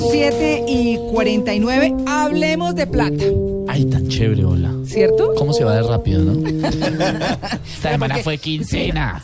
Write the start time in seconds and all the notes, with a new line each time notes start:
0.00 A#3
1.16 B3
1.74 C4
2.29 F3
2.91 D3
3.19 G3
3.75 C3
4.94 A3
5.49 A#3
6.07 D#3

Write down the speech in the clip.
7 y 49. Hablemos de plata. Ay, tan chévere, hola. ¿Cierto? ¿Cómo se va de rápido, no? Esta semana porque- fue quincena.